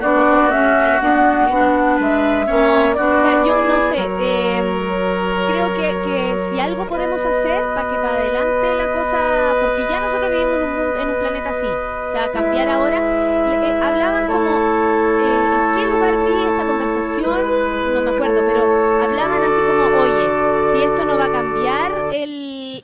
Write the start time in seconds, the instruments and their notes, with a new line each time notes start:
0.00 bassoon B3, clarinet D4, oboe F#4, flute D5
0.50 bassoon C#4, clarinet C#4, flute E5
1.00 clarinet B3, bassoon D4, flute F#5
1.49 bassoon B3, clarinet D4
1.96 bassoon G#3, oboe B4, flute E5
2.46 bassoon A#3, clarinet C#4, oboe C#5
2.94 bassoon B3, clarinet D4, oboe F#4, flute D5
3.47 clarinet E4, oboe G#4
3.94 bassoon F#3, clarinet F#4, oboe A#4, flute C#5
6.91 bassoon B3, oboe B4, flute D#5
12.33 bassoon G#3, clarinet E4, flute E5
14.27 bassoon A3, oboe A4, flute C#5
17.22 bassoon G#3, oboe B4, flute B4
18.21 bassoon A3, oboe A4, flute C#5
19.18 bassoon D3, clarinet F#4, flute D5